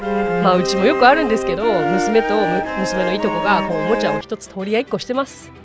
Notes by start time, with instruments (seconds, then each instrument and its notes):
0.00 cello G3, horn G#4, violin C5, flute F5
0.28 cello F3
0.50 cello C4, horn G4, flute D#5
1.06 horn G#4
1.32 horn G4
1.59 cello D4, horn F4, violin A#4, flute F5
2.13 horn D#4, cello D#4, flute G5
2.35 cello D4
2.63 cello C4, violin C5, flute G#5
2.90 cello A#3
3.14 cello G#3, violin C#5, flute A#5
3.45 cello G3
3.69 cello G#3, violin C5, flute G#5